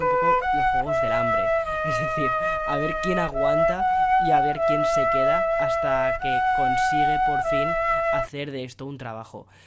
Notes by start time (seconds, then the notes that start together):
0.00 B4
0.41 F#5
0.85 E5
1.65 D#5
3.32 E5
3.74 F#5
4.55 E5
6.19 F#5
7.43 E5